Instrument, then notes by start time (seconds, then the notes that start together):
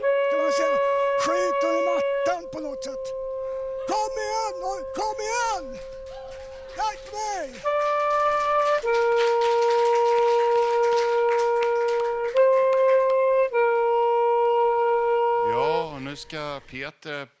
saxophone
0.00 C#5
2.34 C5
7.63 D5
8.82 A#4
12.33 C5
13.51 A#4